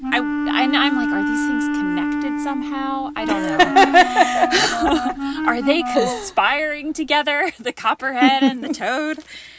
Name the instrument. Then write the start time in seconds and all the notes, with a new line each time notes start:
clarinet
0.00 C4
0.11 D4
3.15 D#4
3.61 C#4
4.01 B3
4.68 A#3
4.92 B3
5.14 C#4
5.32 D#4
5.57 C#4
5.75 B3